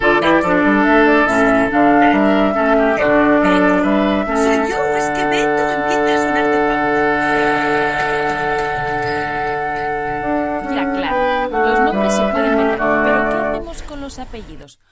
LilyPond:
<<
  \new Staff \with { instrumentName = "flute" } { \time 4/4 \tempo 4 = 141 d''2 e''8 d''8 e''4 | f''4 e''2 d''4~ | d''4 e''2 fis''4~ | fis''1~ |
fis''1~ | fis''1~ | fis''2 g''4 fis''4 | e''2 d''2 | }
  \new Staff \with { instrumentName = "oboe" } { \time 4/4 a'8 g'8 a'2.~ | a'4 ais'4 a'8 g'8 fis'4 | a'4 b'4 a'2~ | a'1~ |
a'1~ | a'1~ | a'2 b'4 fis'4 | b'4 a'8 g'8 fis'2 | }
  \new Staff \with { instrumentName = "clarinet" } { \time 4/4 f'8 e'8 d'2 cis'4 | d'2 cis'4 d'4~ | d'2 cis'4 d'4~ | d'1~ |
d'1~ | d'1~ | d'1~ | d'4 cis'4 a2 | }
  \new Staff \with { instrumentName = "bassoon" } { \time 4/4 d8 e8 f8 g8 a4 a,4 | d4 g4 a4 d4 | fis4 g4 a4 d4~ | d1~ |
d1~ | d1 | d'4 cis'4 b4 a4 | g4 a4 d2 | }
>>